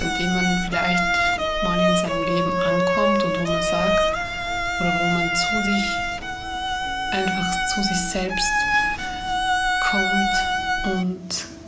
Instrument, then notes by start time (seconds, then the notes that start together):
violin
0.00 F#5
0.71 F5
1.38 D#5
2.07 C#5
3.45 D#5
4.14 F5
6.21 F#5
8.29 G#5
8.97 F#5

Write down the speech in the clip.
an dem man vielleicht mal in seinem Leben ankommt und wo man sagt, oder wo man zu sich, einfach zu sich selbst kommt und